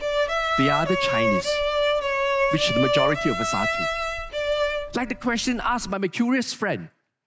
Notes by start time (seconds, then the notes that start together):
0.00 D5
0.28 E5
0.85 C#5
1.43 D5
2.01 C#5
2.57 D5
3.14 E5
4.32 D5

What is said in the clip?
They are the Chinese, which the majority of us are too. Like the question asked by my curious friend,